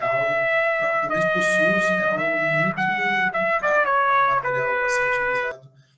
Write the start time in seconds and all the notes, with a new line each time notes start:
0.00 E5
1.09 D#5
2.17 E5
2.76 F#5
3.33 E5
3.62 D5
3.85 C#5
4.43 B4